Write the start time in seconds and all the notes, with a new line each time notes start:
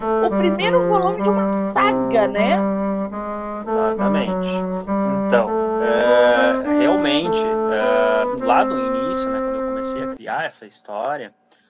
0.00 A3
0.29 G3
0.59 F3
1.18 G3
1.74 C3
2.35 G3
3.10 G#3
3.65 A3
3.97 G3
4.25 F#3
4.86 G3
5.45 A3
6.02 B3
6.34 C4
6.64 D4
7.23 A3
7.78 B3
8.39 C4